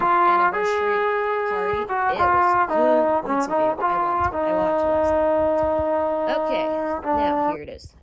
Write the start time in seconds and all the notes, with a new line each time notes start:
0.00 F4
0.52 G#4
1.88 F#4
2.18 F4
2.69 D#4
3.26 C#4
3.49 D#4
3.81 F4
4.32 D#4
7.03 D4